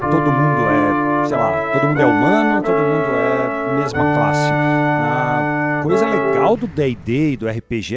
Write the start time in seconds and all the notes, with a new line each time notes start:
0.00 D3 F4 A4 D5
0.67 D4
1.30 C#4 E4 E5
1.95 D4 F#5
2.61 A3 C#4 E5
3.92 D3 D4 F#5
5.87 A3 C#4 E5
6.21 G4